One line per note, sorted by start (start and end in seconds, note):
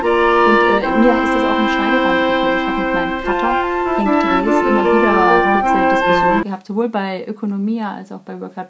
0.00 0.81 A#3
0.00 0.80 F4
0.00 0.81 D5
0.00 0.81 A#5
0.81 3.23 C4
0.81 3.21 E4
0.81 4.01 C5
0.81 3.22 G5
3.23 4.02 F4
3.23 3.84 F4
3.23 3.43 A5
3.43 3.62 G5
3.62 5.22 A5
3.84 4.04 E4
4.02 4.24 D4
4.02 4.42 E4
4.02 4.42 E5
4.24 4.44 C#4
4.42 4.62 D4
4.42 5.62 F4
4.42 4.82 A4
4.62 4.82 C4
4.82 5.02 A#3
4.82 5.64 D5
5.06 5.26 A3
5.24 5.43 A#3
5.24 6.00 G5
5.43 5.61 G3
5.61 6.01 C4
5.61 6.02 E4
5.61 6.43 C5
6.00 6.43 F3
6.00 6.22 F4
6.00 6.40 A5
6.26 6.43 E4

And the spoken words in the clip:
Und äh, mir ist das auch im Schneideraum begegnet. Ich habe mit meinem Cutter, Henk Drees, immer wieder kurze Diskussionen gehabt, sowohl bei Ökonomia als auch bei Work Hard